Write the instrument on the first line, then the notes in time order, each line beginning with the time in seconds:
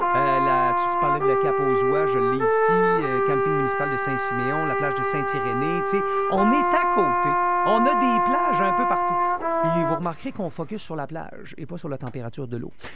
trombone
0.00 F4
1.20 G4
2.39 A4
3.01 G4
6.37 F4
9.41 E4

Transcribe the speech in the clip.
Euh, la- tu, tu parlais de la Cap aux Oies, je l'ai ici, euh, camping municipal de Saint-Siméon, la plage de Saint-Irénée. On est à côté. On a des plages un peu partout. Puis vous remarquerez qu'on focus sur la plage et pas sur la température de l'eau.